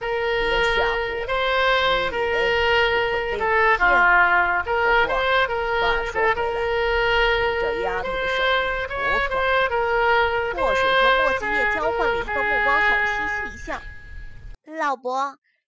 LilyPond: \new Staff \with { instrumentName = "oboe" } { \time 4/4 \tempo 4 = 142 ais'2. c''4~ | c''4 ais'2. | a'4 f'2 ais'4 | c''4 ais'4. a'8 ais'4~ |
ais'2. c''4~ | c''4 cis''4 c''4 ais'4~ | ais'4 c''2 gis'4 | ais'4 gis'2. | }